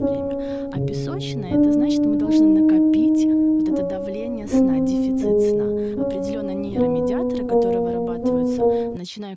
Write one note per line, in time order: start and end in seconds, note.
0.00 0.75 C#4
0.75 1.50 C#3
1.50 2.24 D4
2.24 3.70 D#4
3.70 4.45 C#4
4.51 5.21 C4
5.21 5.96 G#3
5.97 6.72 C#4
6.75 7.48 B3
7.48 8.23 A#3
8.23 8.58 B3
8.58 8.95 A#3